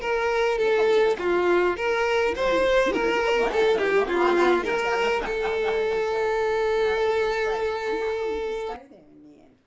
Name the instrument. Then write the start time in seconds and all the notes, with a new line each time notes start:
violin
0.00 A#4
0.58 A4
1.18 F4
1.76 A#4
2.35 C5
2.92 A#4
3.52 A4
3.78 G4
4.07 F4
4.64 A#4
5.25 A4